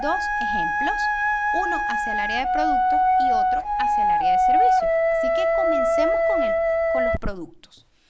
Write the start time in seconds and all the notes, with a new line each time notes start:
0.00 G#5
2.41 F#5
3.62 G#5
4.20 F#5
4.79 E5